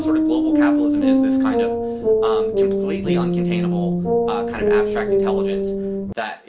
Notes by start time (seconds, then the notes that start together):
0.00 D#4
0.50 D4
1.00 C4
1.51 A#3
2.03 A3
2.53 G3
3.05 F3
4.04 A#3
4.59 G#3
5.07 G3